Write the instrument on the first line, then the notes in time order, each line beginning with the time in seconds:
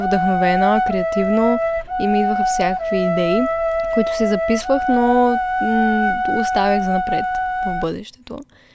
flute
0.00 F#5
0.89 E5
1.87 F#5
2.79 E5
4.61 F#5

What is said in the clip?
вдъхновена, креативно и ми идваха всякакви идеи, които си записвах, но м- оставях за напред в бъдещето.